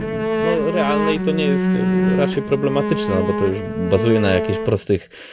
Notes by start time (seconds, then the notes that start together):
0.00 A3
0.57 G#3
1.15 F#3
2.34 G#3
3.51 A3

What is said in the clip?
no, realne i to nie jest raczej problematyczne, no, bo to już bazuje na jakichś prostych